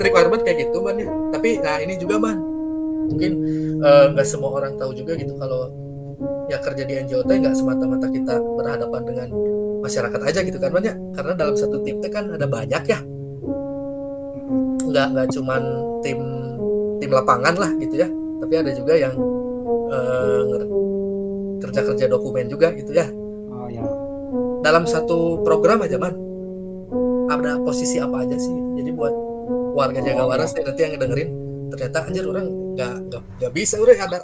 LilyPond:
\new Staff \with { instrumentName = "tuba" } { \time 4/4 \tempo 4 = 58 ais4 dis'8 cis'8 dis'4 dis4 | gis4 cis4 cis'4 c'4 | ais4 gis4 fis4 gis4 | cis4 cis'4 c'4 ais4 |
gis4 dis'4 cis'8 b8 ais8 gis8 | g4 gis2 cis'8 b8 | ais8 gis8 fis4 b2 | ais8 b8 cis'4 cis4 fis4 | }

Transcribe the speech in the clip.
requirement kayak gitu man ya. Tapi nah ini juga man. Mungkin eh, nggak uh, semua orang tahu juga gitu kalau ya kerja di NGO teh nggak semata-mata kita berhadapan dengan masyarakat aja gitu kan banyak karena dalam satu tim itu kan ada banyak ya. Nggak nggak cuman tim tim lapangan lah gitu ya. Tapi ada juga yang uh, kerja kerja dokumen juga gitu ya. Oh ya. Dalam satu program aja man. Ada posisi apa aja sih itu jadi buat warga oh, jaga waras ya. nanti yang ngedengerin ternyata anjir orang nggak nggak bisa orang ada